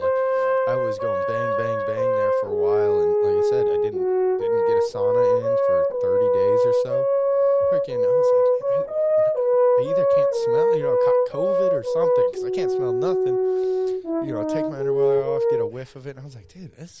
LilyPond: \new Staff \with { instrumentName = "horn" } { \time 4/4 \tempo 4 = 122 c''2 cis''2 | c''4 gis'2. | fis'4 ais'4 b'4 cis''4 | b'2 cis''2 |
b'4. cis''8 dis''4 b'4 | cis''4 ais'4 b'4 cis''4 | b'4 fis'2.~ | fis'8 e'8 dis'4 gis'4 ais'4 | }